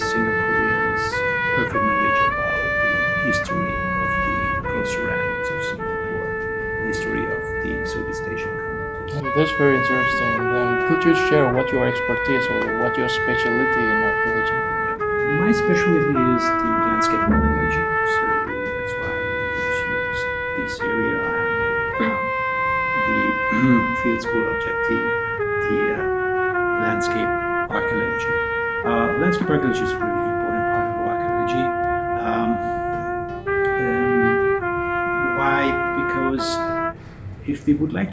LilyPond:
\new Staff \with { instrumentName = "trumpet" } { \time 4/4 \tempo 4 = 52 a'4 b'8 cis''8 d''4 cis''4 | b'4 a'2. | cis''4 fis'4 b'4 a'4~ | a'4 gis'4 e'4 a'4 |
b'2 ais'4 c''4~ | c''4 ais'4 gis'8 fis'8 f'4 | ais'4 gis'8 fis'8 f'2~ | f'4 g'4 f'4. e'8 | }